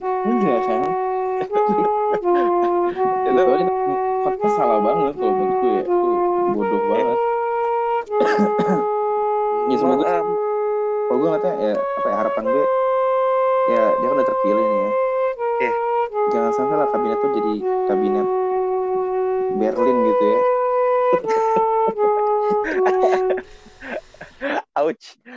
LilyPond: \new Staff \with { instrumentName = "saxophone" } { \time 4/4 \tempo 4 = 82 fis'2 gis'4 f'4 | fis'2 gis'4 fis'4 | f'4 ais'2 gis'4~ | gis'1 |
cis''4 c''2.~ | c''4 ais'4 gis'2 | fis'2. b'4~ | b'4 a'4 gis'4 fis'4 | }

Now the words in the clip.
enggak kan? itu kata salah banget kalau menurut gue ya, itu bodoh banget. Ya, semoga- em, kalau gue ngeliatnya ya apa ya harapan gue ya dia kan udah terpilih nih ya Iya. jangan sampai lah kabinet tuh jadi kabinet Berlin gitu ya ouch.